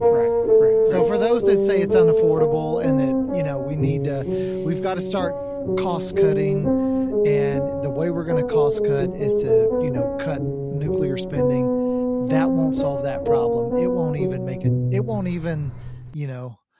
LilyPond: \new Staff \with { instrumentName = "tuba" } { \time 4/4 \tempo 4 = 127 ais4 a4 ais4 g4 | a4 ais4 c'4 cis'4 | cis4 fis2 cis'4 | fis4 g4 c'4 gis4 |
cis'4. b8 a8 gis8 fis8 gis8 | a8 b8 cis'4 cis4 fis4 | b2 c'4 cis'4 | ais4 b4 fis4 b,4 | }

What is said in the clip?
Right. Right. So right. for those that say it's unaffordable and that, you know, we need to we've got to start cost cutting and the way we're going to cost cut is to, you know, cut nuclear spending, that won't solve that problem. It won't even make a it won't even, you know,